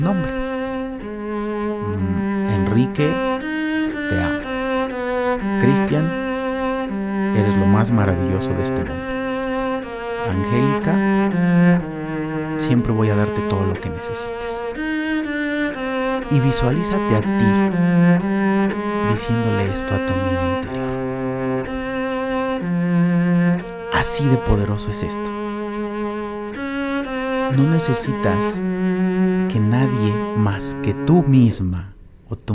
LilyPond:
\new Staff \with { instrumentName = "cello" } { \time 4/4 \tempo 4 = 61 c'4 gis4 g4 c'8 dis'8 | d'8 c'8 b8 g8 c'4 g4 | c4 c'4 ais8 gis8 g8 f8 | dis4 gis4 ais4 dis'8 d'8 |
c'8 ais8 gis8 g8 f8 g8 gis8 ais8 | c'4 c4 c'4 f4 | ais4 gis2 cis'8 c'8 | ais8 gis8 fis4 gis4 cis4 | }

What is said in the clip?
nombre. Mm, Enrique, te amo. Cristian, eres lo más maravilloso de este mundo. Angélica, siempre voy a darte todo lo que necesites. Y visualízate a ti diciéndole esto a tu niño interior. Así de poderoso es esto. No necesitas que nadie más que tú misma o tú